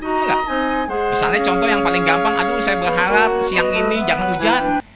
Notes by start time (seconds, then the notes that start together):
0.00 D#4 F#4 D#5 A#5
0.45 C4 D#4 G#5
0.87 G#3 G#4 C5 F#5
1.31 C#4 C#5 F5
2.84 B3
3.04 A#3 F#4 F#5
3.51 B3 B4 D#5
3.73 A3
3.94 G#3 B3 E5
4.17 F#3 F#5
4.37 E3 E4 G#5
4.50 G5
4.60 D4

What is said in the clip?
Itu enggak? Misalnya contoh yang paling gampang, aduh saya berharap siang ini jangan hujan.